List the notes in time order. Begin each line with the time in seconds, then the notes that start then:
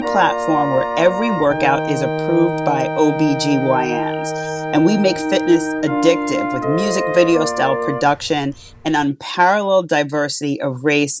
0.00 A#3 F4 D5 A#5
1.46 D#3 D#4 A#4 G5
5.15 D#4
5.86 D4 F4 F5
6.60 A3 C5 D#5
7.31 A#3 A#4 D5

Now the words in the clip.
platform where every workout is approved by OBGYNs. And we make fitness addictive with music video style production and unparalleled diversity of race,